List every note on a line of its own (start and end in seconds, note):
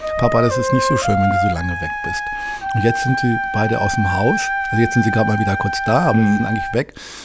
0.00 0.50 D#5
0.50 1.02 C5
1.02 1.54 F5
1.54 2.58 G#5
2.60 6.77 G5